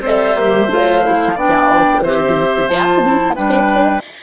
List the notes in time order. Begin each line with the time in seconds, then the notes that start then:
0.00 C4 A4 C5 E5
0.35 A#3 G4
0.67 A3 F4 F5
1.02 E4
1.34 B3 D4 D5 G5
2.03 C4 G4 C5 E5
2.68 F3 F4 A5
3.04 E4
3.35 G3 D4 B4 G5